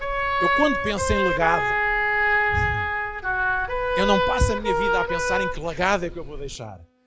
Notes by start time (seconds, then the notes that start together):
0.00 C#5
0.96 C5
1.40 G#4
3.22 F#4
3.68 B4
4.63 A#4
5.07 B4